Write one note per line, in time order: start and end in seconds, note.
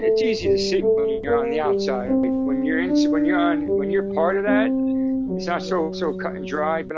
0.00 0.41 A3
0.44 0.81 G3
0.81 1.22 A3
1.26 1.63 A#3
1.63 2.03 G3
2.07 2.87 C4
2.87 3.66 D4
3.66 4.46 G3
4.46 5.27 C4
5.27 6.89 F#3